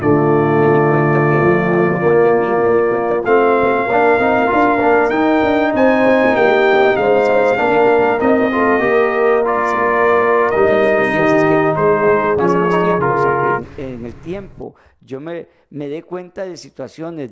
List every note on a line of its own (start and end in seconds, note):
0.00 1.40 D3
0.00 1.99 A3
0.00 3.85 F4
0.00 3.24 D5
1.41 2.03 F3
1.99 3.23 A#3
1.99 3.24 A#3
3.24 3.86 A3
3.24 3.88 C4
3.24 5.09 F5
3.85 4.18 A#3
3.85 5.70 A#4
3.91 4.19 D4
4.18 4.49 C4
4.18 4.47 D#4
4.47 4.82 D4
4.47 4.78 F4
4.80 5.09 A#3
4.80 5.11 D4
5.09 5.40 D#4
5.09 7.56 D#4
5.09 5.71 G5
5.42 5.73 D4
5.74 6.34 C4
5.74 6.36 C5
5.74 6.35 G#5
6.34 6.96 A#3
6.34 6.98 G4
6.34 6.96 G5
6.96 7.58 G#3
6.96 7.59 C5
6.96 8.20 F5
7.56 8.20 A#3
7.56 8.18 D4
7.56 8.51 A#4
8.20 8.79 C4
8.20 8.51 D#4
8.20 9.44 D#5
8.51 8.79 F4
8.51 8.83 A4
8.79 10.49 A#3
8.79 9.41 G4
8.79 11.14 A#4
9.44 10.52 F4
9.44 10.50 D5
10.50 11.14 G3
10.50 12.37 D#4
10.50 11.74 D#5
11.14 11.76 D#3
11.14 11.76 G4
11.75 12.37 G#3
11.75 13.62 G#4
11.75 12.37 C5
12.37 12.98 F3
12.37 12.68 C#4
12.37 13.01 C#5
12.70 13.00 D#4
12.98 13.60 C#3
12.98 13.62 F4
12.98 13.63 A#4